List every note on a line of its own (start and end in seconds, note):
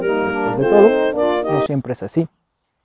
0.00 0.56 G3
0.00 0.60 A#3
0.00 0.31 D#4
0.00 0.56 A#4
0.32 0.58 D4
0.58 1.13 A3
0.58 1.14 C4
0.58 0.85 F4
0.58 1.14 C5
0.85 1.11 D#4
1.11 1.66 A#3
1.11 1.39 D4
1.11 1.43 F4
1.11 1.43 D5
1.41 1.66 D#4
1.41 1.66 G4
1.41 1.66 D#5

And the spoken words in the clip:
después de todo, no siempre es así.